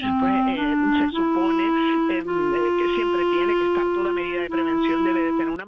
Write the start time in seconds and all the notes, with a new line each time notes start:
0.00 C4
0.56 D4
1.12 E4
2.24 F4
4.47 E4